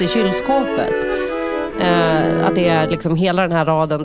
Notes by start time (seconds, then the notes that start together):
0.00 B3 F#4 B4 D5
0.41 C#4 E4 C#5
0.66 A4
0.86 D4 F#4 B4
1.08 G#4
1.16 F#4
1.28 E4 G#4
1.49 D4
1.70 A3 E4 A4
1.76 C4
2.15 E3 B3 G#4
2.56 A2 C4 A4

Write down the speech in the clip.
i kylskåpet. Eh, att det är liksom hela den här raden